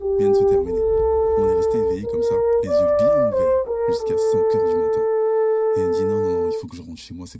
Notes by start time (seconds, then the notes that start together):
0.00 G4
0.65 A4
2.02 A#4
2.66 D5
3.31 C5
3.66 A#4
3.99 A4